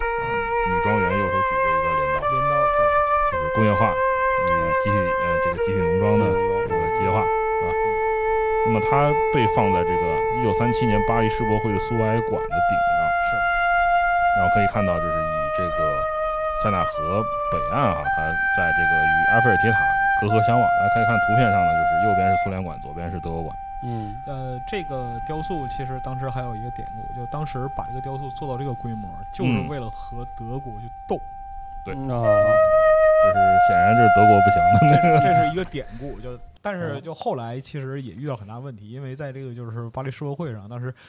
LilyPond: \new Staff \with { instrumentName = "flute" } { \time 4/4 \tempo 4 = 54 ais'4 c''4 d''4 c''4~ | c''4 ais'4 a'2~ | a'2.~ a'16 f''8.~ | f''4~ f''16 dis''2 d''8.~ |
d''16 g''2 f''4.~ f''16~ | f''16 g''2.~ g''8.~ | g''1~ | g''4 dis''4 f''2 | }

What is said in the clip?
啊嗯，女庄园右手举着一个镰刀，镰刀，对，就是工业化与哎。集体呃这个集体农庄的这个嗯机械化，是吧嗯？那么它被放在这个一九三七年巴黎世博会的苏维埃馆的顶上，是，然后可以看到，就是以这个塞纳河北岸哈，它在这个与埃菲尔铁塔隔河相望。大家可以看图片上呢，就是右边是苏联馆，左边是德国馆。嗯。呃，这个雕塑其实当时还有一个典故，就当时把这个雕塑做到这个规模，就是嗯。为了和德国去斗。对。嗯啊，就是显然就是德国不行的那这个，是这是一个典故，就但是哦就后来其实也遇到很大问题，因为在这个就是巴黎世博会上，当时